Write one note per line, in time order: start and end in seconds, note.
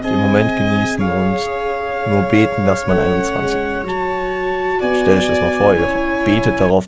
0.00 0.96 C4
0.00 2.86 G#4
0.00 0.97 D#5
0.00 0.98 G#5
0.96 2.87 C#4
0.96 4.78 C#5
0.96 2.88 F5
2.88 3.37 A3
2.88 3.84 C#4
2.88 3.83 F#5
3.37 3.83 G#3
3.83 4.78 F#3
3.83 5.74 F#4
3.83 4.81 A5
4.79 5.76 B3
4.79 5.74 D5
4.79 6.70 G#5
5.74 6.70 C#4
5.74 6.70 E4
5.74 6.70 C#5